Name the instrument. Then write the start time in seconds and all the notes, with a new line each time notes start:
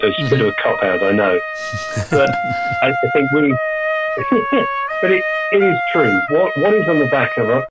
trumpet
0.00 D#5
2.11 F5
3.49 D#5
4.18 C#5
4.88 D#5
5.59 F5
6.28 D#5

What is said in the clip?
It's mm-hmm. a bit of a cop out, I know, but I think we. but it, it is true. What what is on the back of our,